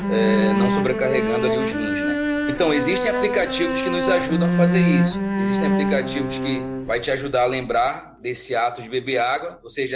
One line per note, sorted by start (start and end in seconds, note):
0.00 0.86 G3
0.87 1.71 A3
1.71 2.56 D4
2.56 3.42 B3
3.44 4.29 C4
4.29 5.12 F3
5.12 5.97 G3
6.00 6.85 C3